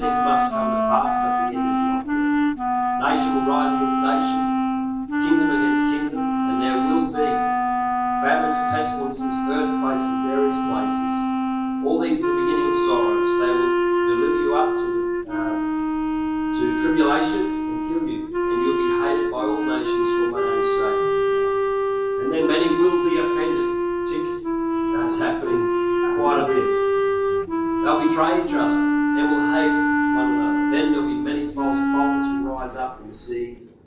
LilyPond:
\new Staff \with { instrumentName = "clarinet" } { \time 4/4 \tempo 4 = 59 b8 a8 b8 c'8 d'8 b8 c'4~ | c'4 d'4 c'4 b4~ | b4 c'2. | f'2. dis'4~ |
dis'2 f'4 dis'8 f'8 | g'2 f'2 | e'4 f'4 g'4 e'4 | d'2. cis'4 | }